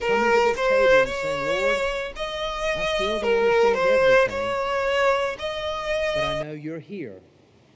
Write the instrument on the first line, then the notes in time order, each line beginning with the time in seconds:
violin
0.00 A#4
0.56 C5
1.05 C#5
2.16 D#5
3.22 A#4
3.74 C5
4.29 C#5
5.39 D#5